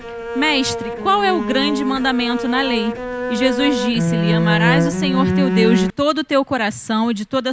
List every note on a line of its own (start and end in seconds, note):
0.00 0.97 A#3
0.97 1.95 G#3
1.98 2.96 A#3
2.96 3.94 B3
3.95 4.91 E3
4.91 5.90 F#3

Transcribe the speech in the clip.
Mestre, qual é o grande mandamento na lei? E Jesus disse-lhe: Amarás o Senhor teu Deus de todo o teu coração de toda